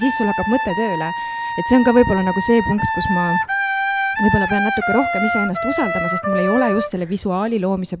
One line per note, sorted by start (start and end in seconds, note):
0.00 0.69 A5
0.69 2.76 A#5
2.77 3.46 A5
3.47 4.15 G5
4.15 4.49 A5
4.49 4.81 G5
4.81 5.50 F5
5.54 6.22 E5
6.22 6.91 D5